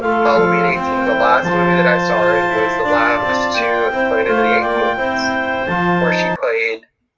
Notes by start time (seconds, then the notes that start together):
0.00 A3 F4 A4 F5
0.36 F3
0.74 C4 C5 G5
1.07 E4
1.43 F3 F4 A5
2.14 F4
2.49 E4
2.84 D4 D5
3.22 C4
3.53 A#3 G5
3.90 C4 E4 C5
4.26 A3 F4 F5
4.60 A#3 D5 G5
4.96 C4 E4 C5
5.66 F3 F4 A5
6.02 D#4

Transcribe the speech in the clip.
Halloween 18, the last movie that I saw her in was the last two of the Planet of the Apes movies, where she played